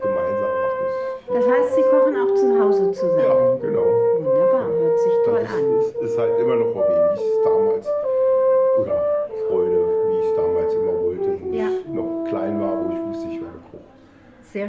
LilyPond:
\new Staff \with { instrumentName = "horn" } { \time 4/4 \tempo 4 = 142 c''2. b'4 | c''4 g'2 c''4~ | c''8 ais'4. c''4 ais'4~ | ais'4 a'4 ais'2 |
d''4 a'4. d''8 c''4~ | c''4 d''4 a'2~ | a'2~ a'8 g'8 fis'4 | e'1 | }